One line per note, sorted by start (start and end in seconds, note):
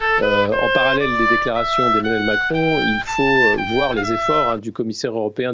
0.00 0.21 A4
0.21 0.47 B4
0.51 1.00 C5
1.00 1.50 D5
1.55 2.03 E5
2.03 2.53 F#5
2.53 3.04 G5
3.06 3.57 A5
3.57 3.95 G5
3.96 4.03 F5
4.03 4.54 E5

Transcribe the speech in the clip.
en parallèle des déclarations d'Emmanuel Macron, il faut voir les efforts hein, du commissaire européen